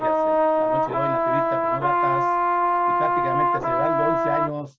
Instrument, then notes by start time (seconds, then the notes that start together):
trombone
0.00 D#4
0.92 E4
1.81 F4
3.62 E4